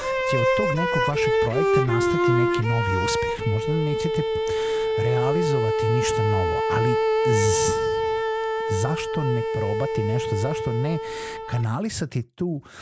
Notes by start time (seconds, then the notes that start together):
0.00 C5
0.75 B4
1.12 A4
1.52 G4
1.88 F4
2.62 A#4
3.38 A4